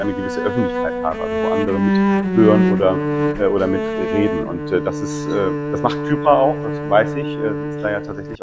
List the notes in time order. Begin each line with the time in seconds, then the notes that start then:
0.00 B3
1.13 A3
1.70 G3
2.23 F#3
2.80 D3
3.37 A3
4.45 D3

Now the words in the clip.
eine gewisse Öffentlichkeit habe, also wo andere mithören oder äh, oder mit reden. Und äh, das ist, äh, das macht Kybra auch, das weiß ich. Äh, sie ist da ja tatsächlich